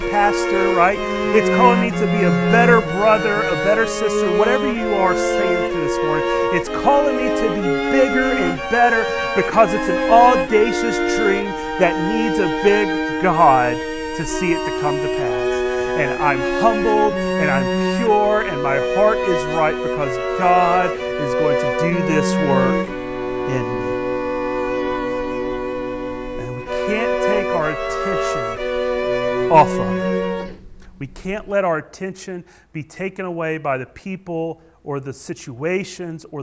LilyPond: <<
  \new Staff \with { instrumentName = "violin" } { \time 4/4 \tempo 4 = 63 cis''4 dis''4 f''4 fis''4 | dis''4 f''4 cis''4 dis''4 | f''4 g''4 gis''4 f''4 | g''2 ais''2 |
gis''2 ais''4 dis''4~ | dis''4 e''4 d''4 cis''4 | b'1 | d''4 e''4 d''4 cis''4 | }
  \new Staff \with { instrumentName = "violin" } { \time 4/4 ais'4 c''4 cis''2~ | cis''4 c''4 ais'4 gis'4~ | gis'4 cis''4 c''4 ais'4~ | ais'2. dis''4~ |
dis''4 cis''2 b'4~ | b'4 cis''4 b'4 ais'4 | fis'1 | b'4 cis''4 b'4. ais'8 | }
  \new Staff \with { instrumentName = "viola" } { \time 4/4 f'4 fis'4 gis'4 ais'4 | gis'4 f'2 dis'4 | cis'8 c'8 ais'4 dis'4 f'4 | dis'2. fis'4~ |
fis'4 f'4 fis'2~ | fis'2.~ fis'8. e'16 | d'1 | fis'4 g'4 fis'2 | }
  \new Staff \with { instrumentName = "cello" } { \time 4/4 ais4 gis8 fis8 f4 dis4 | gis4 a4 ais4 c'4 | cis'4 ais4 c'4 d'4 | dis'1 |
b4 cis'4 fis4 b4~ | b4 ais4 b4 fis4 | b,1 | b4 ais4 b8 b,8 fis4 | }
>>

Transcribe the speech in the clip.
pastor, right? It's calling me to be a better brother, a better sister, whatever you are saying to this morning. It's calling me to be bigger and better because it's an audacious dream that needs a big God to see it to come to pass. And I'm humbled and I'm pure and my heart is right because God is going to do this work in me. And we can't take our attention off of it. We can't let our attention be taken away by the people or the situations or